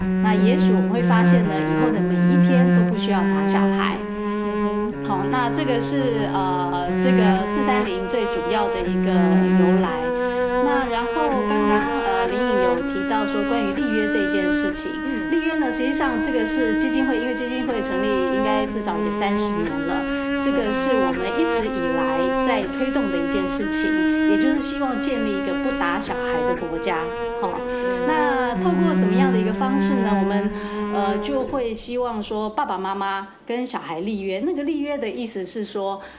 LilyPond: \new Staff \with { instrumentName = "cello" } { \time 4/4 \tempo 4 = 61 fis4 f8 dis8 f4 g4 | gis4 cis2 fis8 gis8 | ais4 fis4 b4 ais8 gis8 | ais8 b8 cis'4 d'4 dis'4~ |
dis'2 c'4 gis4 | cis'4 c'8 ais8 c'4 cis'4 | dis'4 cis'4. b8 ais4 | b4 fis4 g4 gis4 | }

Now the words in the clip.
那也许我们会发现呢，以后的每一天都不需要打小孩。嗯哼，好，那这个是呃，这个四三零最主要的一个由来。那然后刚刚呃林颖有提到说关于立约这一件事情，嗯，立约呢，实际上这个是基金会，因为基金会成立应该至少也三十年了，这个是我们一直以来在推动的一件事情，也就是希望建立一个不打小孩的国家。好，那透过什么样的一个方式呢？我们呃就会希望说爸爸妈妈跟小孩立约，那个立约的意思是说，